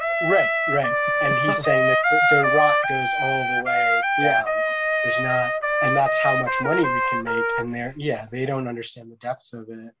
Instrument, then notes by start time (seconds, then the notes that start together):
trumpet
0.00 E5
0.82 D5
1.63 D#5
2.03 F5
2.43 D5
2.83 G5
3.65 F5
4.02 G5
4.45 D#5
5.61 D5
6.05 D#5
6.46 C5
6.63 A#4
6.83 C5
7.26 A#4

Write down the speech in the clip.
Right, right. And he's saying that the rot goes all the way down. Yeah. There's not, and that's how much money we can make. And they're, yeah, they don't understand the depth of it.